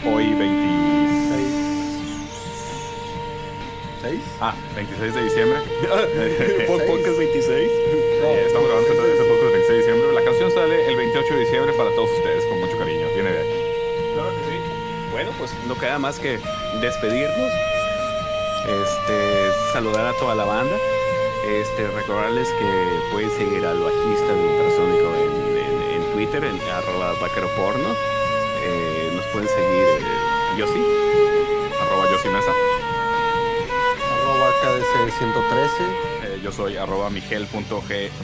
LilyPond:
\new Staff \with { instrumentName = "violin" } { \time 4/4 \tempo 4 = 53 d'2 ais'2~ | ais'8 a'8 ais'2.~ | ais'1~ | ais'2~ ais'8 dis''4.~ |
dis''8 d''4 c''2 ais'8~ | ais'8 gis'2. cis''8~ | cis''2 c''8 ais'8 gis'4 | cis''8 b'8 ais'8. b'16 cis''8. b'16 ais'4 | }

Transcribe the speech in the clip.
hoy 26... Seis. ¿Seis? Ah, 26 de diciembre. ¿Por Seis. podcast 26? No, Eh, estamos grabando este, 26 este podcast el 26 de diciembre. La canción sale el 28 de diciembre para todos ustedes, con mucho cariño. Viene de ahí. Claro que sí. Bueno, pues no queda más que despedirnos. Este, saludar a toda la banda. Este, recordarles que pueden seguir al bajista de Ultrasónico en, en- en Twitter, en arroba vaqueroporno. Eh, nos pueden seguir, eh, yo sí. Arroba Yossi Mesa. Arroba KDC 113. Eh, yo soy arroba miguel.g...